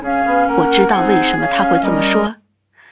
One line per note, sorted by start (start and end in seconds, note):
0.00 0.23 C#4
0.00 0.92 C#4
0.00 0.47 G#4
0.00 0.47 F5
0.25 0.47 B3
0.47 0.92 A#3
0.47 0.91 A#4
0.47 1.37 F#5
0.91 1.37 C4
0.91 1.35 D#4
0.91 1.81 G#4
1.35 2.25 C#4
1.35 1.82 C#4
1.35 1.82 F5
1.82 2.27 G3
1.82 2.27 A#4
1.82 2.27 D#5